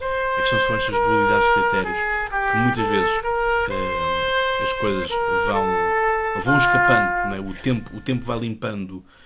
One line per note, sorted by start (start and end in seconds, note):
0.00 0.91 C5
0.91 1.83 A#4
1.83 2.30 G#4
2.30 2.76 G4
2.76 3.22 A4
3.23 3.69 A#4
3.69 5.07 C5
5.09 5.53 A#4
5.53 6.45 A4
6.45 7.37 F4